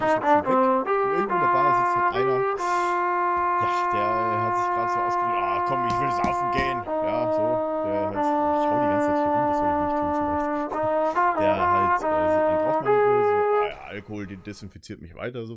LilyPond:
\new Staff \with { instrumentName = "trombone" } { \time 4/4 \tempo 4 = 140 dis'8 d'8 c'4 g'4 f'4~ | f'4 g'4 f'2~ | f'1~ | f'1 |
dis'2. d'4~ | d'1~ | d'4 dis'4 f'8 dis'8 f'4 | dis'2 gis'2 | }